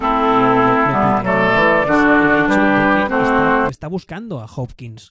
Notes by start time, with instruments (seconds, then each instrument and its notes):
0.00 bassoon A3, clarinet C4, oboe E4, flute A4
0.91 bassoon G3, clarinet B3
1.22 bassoon F#3, clarinet A3, oboe A4, flute D5
1.53 bassoon E3
1.86 bassoon D3, clarinet D4, oboe F#4
2.47 bassoon G3, oboe G4, flute B4
3.07 bassoon A3, clarinet C4, oboe F#4, flute C5